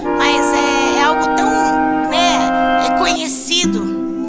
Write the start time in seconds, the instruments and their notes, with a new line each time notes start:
0.00 bassoon D4, clarinet F4, oboe A#4, flute G#5
1.07 clarinet D#4, bassoon D#4, flute G5
2.08 clarinet C4, oboe C5, flute F5